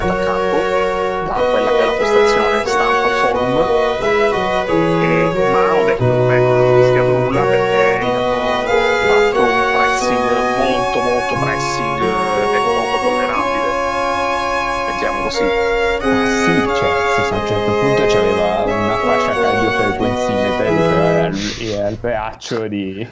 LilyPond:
<<
  \new Staff \with { instrumentName = "violin" } { \time 4/4 \tempo 4 = 90 cis''2 dis''4 e''4 | fis''4 dis''4 e''8 dis''8 cis''4~ | cis''4 b'2 cis''4 | dis''4 f''4 fis''4 gis''4~ |
gis''2 ais''2 | gis''2. f''4 | fis''4 f''4 dis''2 | e''4 fis''4 dis''4 e''4 | }
  \new Staff \with { instrumentName = "viola" } { \time 4/4 ais'2 b'2 | cis''4 b'2. | ais'4 fis'2 ais'4 | b'2 cis''4 dis''4 |
cis''1~ | cis''1 | dis''4 cis''4 c''2 | cis''2 b'2 | }
  \new Staff \with { instrumentName = "trombone" } { \time 4/4 fis'2. gis'4 | fis'2 e'8 fis'8 gis'4 | fis'8 e'8 dis'2 fis'4~ | fis'4 gis'4 fis'2~ |
fis'4 f'4 fis'2 | f'2. ais'4 | gis'1~ | gis'4 fis'2 gis'4 | }
  \new Staff \with { instrumentName = "tuba" } { \time 4/4 fis2 b8 ais8 gis4 | ais4 b8 ais8 gis8 fis8 e4 | fis4 b,2 fis4 | b4 ais8 gis8 ais4 b4 |
cis'4 cis4 fis8 gis8 ais8 b8 | cis'1 | c'4 cis'4 gis2 | cis'8 b8 ais4 b4 e4 | }
>>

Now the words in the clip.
di metà campo da quella che è la postazione stampa al forum. E, ma ho detto vabbè non hanno fischiato nulla perché gli hanno fatto un pressing molto molto pressing eh, e poco tollerabile. Mettiamo così ma sì, cioè, nel senso, a un certo punto c'aveva una fascia cardiofrequenzimeter che però era, era il braccio di...